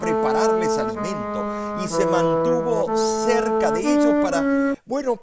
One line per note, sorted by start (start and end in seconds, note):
0.00 0.93 A3
0.94 1.89 G#3
1.89 2.84 E3
2.86 3.81 A3
3.81 4.29 D4
4.29 4.74 C#4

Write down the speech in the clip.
prepararles alimento y se mantuvo cerca de ellos para, bueno,